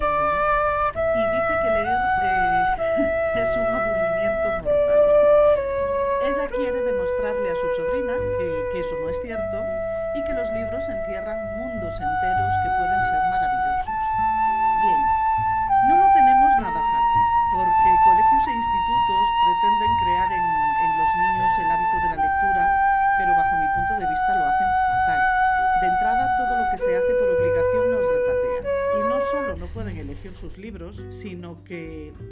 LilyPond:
\new Staff \with { instrumentName = "flute" } { \time 4/4 \tempo 4 = 65 d''4 e''4 fis''4 e''4~ | e''4 d''4 cis''4 b'4~ | b'2 e''2~ | e''4 fis''2 a''4~ |
a''4 g''4 ais''4 a''4 | ais''2 a''2 | g''2 fis''2~ | fis''4 b'2 cis''4 | }